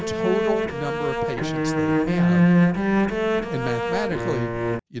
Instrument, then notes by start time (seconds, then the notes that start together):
cello
0.00 A3
0.68 A#3
1.40 D#3
2.06 F3
2.75 G3
3.09 A3
3.43 A#3
4.14 A#2